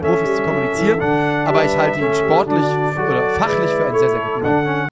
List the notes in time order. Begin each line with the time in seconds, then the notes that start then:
0.00 A3 C#4 A4 E5
0.24 G3
0.49 F#3
0.75 E3
0.99 D3 D4 F#5
1.46 G3 B4 E5
1.98 A3 C#4 A4
2.22 G4
2.45 D3 D4 F#4 D5
2.95 F#3 F#4 A4
3.43 G#3 E4 B4
3.90 A3 A4 C#5
4.42 D3 D4 F#5
4.64 C#4